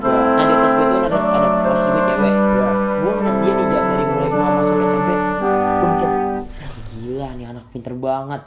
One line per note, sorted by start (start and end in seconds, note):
0.00 1.07 A3
0.00 1.08 C4
0.00 1.08 E4
0.00 1.09 C5
1.08 2.15 F#3
1.08 2.15 A3
1.08 3.23 D4
1.08 1.63 D5
1.63 2.17 C5
2.15 3.22 G3
2.15 3.77 G3
2.15 3.20 B4
3.20 4.31 C3
3.20 4.29 E4
3.20 5.34 A4
3.79 4.04 F#3
4.04 4.31 E3
4.29 5.36 D3
4.29 5.38 F#3
4.29 6.43 D4
5.36 6.43 G2
5.36 6.46 B3
5.36 6.46 G4